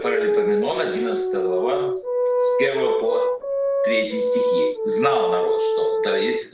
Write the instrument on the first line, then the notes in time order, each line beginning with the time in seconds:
horn
0.00 G#4
0.70 F#4
2.02 B4
2.71 A4
3.04 B4
3.40 C#5
4.09 B4
4.75 A4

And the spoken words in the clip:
Паралипоменон, 11 глава, с 1 по 3 стихи. «Знал народ, что Давид,